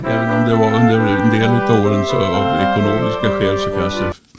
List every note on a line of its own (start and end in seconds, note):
0.00 0.25 C4
0.00 0.23 E4
0.00 0.50 G4
0.00 0.70 E5
0.25 0.49 B3
0.25 0.45 D4
0.45 0.95 A3
0.45 0.91 C4
0.51 0.94 A4
0.70 0.93 F5
0.93 1.38 B3
0.93 1.41 D4
0.93 1.40 G4
0.93 1.84 G5
1.38 1.83 G3
1.38 2.29 G4
1.38 1.82 B4
1.82 2.05 C4
1.82 3.65 C5
1.82 2.32 E5
2.07 2.30 B3
2.29 2.54 A3
2.29 2.75 C4
2.29 2.78 F5
2.56 2.79 G3
2.78 3.19 F3
2.78 3.22 A4
2.78 3.00 E5
3.00 4.12 D5
3.19 3.65 G3
3.19 3.91 G4
3.69 4.12 G2
3.69 4.12 B4
3.92 4.12 F4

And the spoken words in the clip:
Även om det var under en del av åren så av ekonomiska skäl så kanske